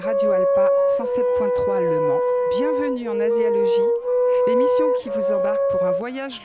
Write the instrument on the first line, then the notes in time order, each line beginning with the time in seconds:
horn
0.00 C#5
1.00 B4
3.02 A#4
4.02 B4
5.04 C#5